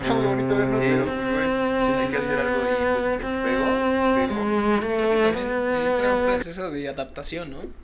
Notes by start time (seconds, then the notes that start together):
0.02 C3
1.06 C4
2.11 B3
3.22 C4
4.29 G#3
4.82 A3
5.33 B3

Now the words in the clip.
Está muy bonito vernos, Sí. pero pues güey, Sí, hay sí, que sí. hacer algo y pues pegó, pegó. Creo que también eh, entra un proceso de adaptación, ¿no?